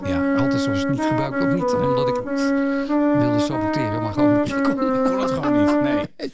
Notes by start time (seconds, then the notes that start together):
0.00 C#4
0.97 D#4
1.30 C#4
1.58 B3
2.25 C#4
2.87 D4
3.50 D#4
4.15 D4
4.48 C#4
4.76 C4
5.42 D4